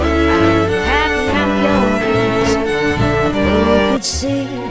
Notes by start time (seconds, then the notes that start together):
0.00 C#4 E4 A4 E5
0.67 D4 F#5
1.31 G3 B4 E5
1.99 A3 C#4 A4
2.65 D3 D4 F#5
2.99 E5
3.31 G3 A#4 D5